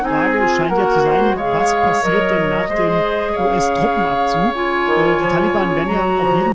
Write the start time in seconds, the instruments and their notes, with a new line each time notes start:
0.00 bassoon C4, clarinet D#4, flute G#5
0.06 oboe G#4
0.37 clarinet F4
0.68 bassoon A#3, clarinet F#4, oboe A#4, flute F#5
1.04 oboe C5
1.33 bassoon G#3, oboe C#5, flute F5
1.40 clarinet G#4
2.02 bassoon F#3, clarinet A#4, flute D#5
2.68 bassoon G#3, clarinet G#4, oboe C5
3.32 bassoon C#3, oboe C#5, flute F5
4.54 clarinet F4, flute G#5
4.86 bassoon D#3
5.19 bassoon F3
5.54 bassoon C#3
5.87 bassoon F#3, clarinet F#4, flute A#5
6.21 bassoon F3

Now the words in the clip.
Frage scheint ja zu sein, was passiert denn nach dem US-Truppenabzug. Äh, die Taliban werden ja auf jeden